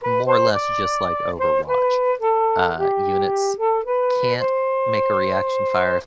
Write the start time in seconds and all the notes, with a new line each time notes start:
0.02 B4
0.25 C5
0.53 D5
1.38 C5
1.66 B4
2.19 A4
2.75 G4
3.57 A4
3.84 B4
4.38 C5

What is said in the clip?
more or less just like Overwatch. Uh, units can't make a reaction fire if